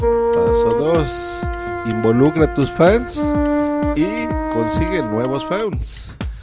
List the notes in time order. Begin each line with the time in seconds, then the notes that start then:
0.00 A#3
0.83 F4
3.14 D4
3.98 D#4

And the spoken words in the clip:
Paso dos, involucra a tus fans y consigue nuevos fans.